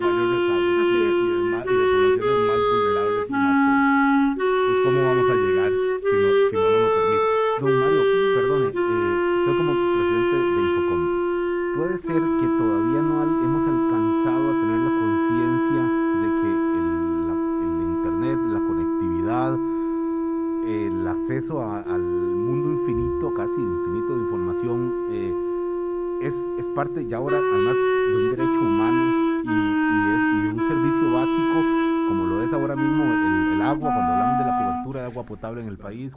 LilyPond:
\new Staff \with { instrumentName = "clarinet" } { \time 4/4 \tempo 4 = 55 f'4. fis'8 gis'4 cis'4 | fis'4. g'8 a'4 g'4 | f'2. e'4~ | e'1~ |
e'1 | f'1~ | f'4 fis'4 e'4 dis'4 | e'2 dis'4 b4 | }